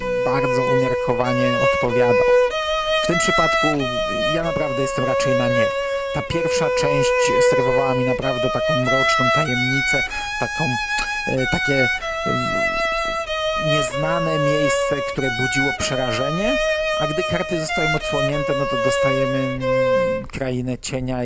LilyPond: \new Staff \with { instrumentName = "violin" } { \time 4/4 \tempo 4 = 95 b'2 cis''4 b'4 | dis''4 e''4 dis''4 cis''4~ | cis''2 b'2~ | b'4 dis''4 e''4 fis''4 |
gis''2 fis''4 e''4~ | e''4 dis''4 cis''2 | fis''4 dis''2. | f''8 dis''8 cis''2 c''4 | }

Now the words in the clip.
bardzo umiarkowanie odpowiadał. W tym przypadku ja naprawdę jestem raczej na nie. Ta pierwsza część serwowała mi naprawdę taką mroczną tajemnicę, taką, e, takie e, nieznane miejsce, które budziło przerażenie, a gdy karty zostają odsłonięte, no to dostajemy mm, krainę cienia